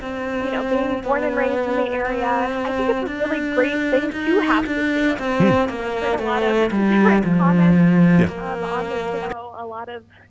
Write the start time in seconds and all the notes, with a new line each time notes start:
0.00 C4
1.03 B3
2.05 C4
3.07 D4
4.12 D#4
4.66 D4
5.18 C4
5.68 A#3
6.18 A3
6.71 G3
7.24 F3
8.27 A#3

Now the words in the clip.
you know, being born and raised in the area, I think it's a really great thing to have the zoo. Hmm. Um, I've heard a lot of different comments Yeah. um, on the show, a lot of,